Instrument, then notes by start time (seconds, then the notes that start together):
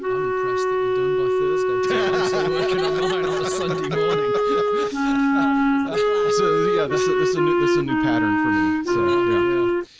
clarinet
0.00 F#4
3.92 G#4
4.90 C#4
5.90 G#4
6.88 F#4
7.34 F4
7.85 D#4
8.84 F4